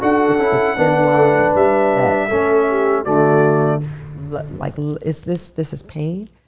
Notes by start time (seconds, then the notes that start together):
0.00 D4 F#4 A4 F#5
0.38 C#4 E4
0.77 B3 D4 B4
1.13 A3
1.54 G3 E5
2.28 A3 C#4 A4
2.69 G4
3.03 D3 A3 F#4 D5